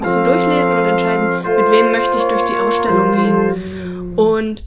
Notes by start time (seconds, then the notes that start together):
0.00 F3 C4 A4 F5
1.43 A3 F4 C5
2.12 A#3 C#5
2.50 A#4
2.85 F3 C5
3.21 A4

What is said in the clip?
bisschen durchlesen und entscheiden, mit wem möchte ich durch die Ausstellung gehen. Oh. Und